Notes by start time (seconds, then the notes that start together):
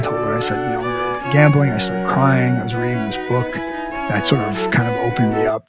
0.00 D3 F#4 A4 D5
0.39 D4 F#5
0.80 B3 D5 G#5
1.20 C#4 F4 C#5
1.51 F#3 C#4 F#5
1.60 A#4
2.71 B3 D#4 B4
2.91 C#4 E4
3.10 D#4 F#4
3.33 B3 D#4
3.49 E4 G#5
3.70 D#4
3.91 C#4 C#5
4.14 B3
4.32 A3 F#5
4.53 F#3 A4 G#5
4.62 A5
4.70 B3 B4 F#5
4.90 C#4
5.12 B2 D#4
5.32 A4